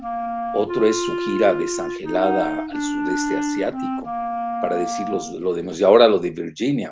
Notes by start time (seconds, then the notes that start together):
0.00 A#3
0.66 F4
2.02 D#4
2.69 D4
3.69 C4
4.02 A#3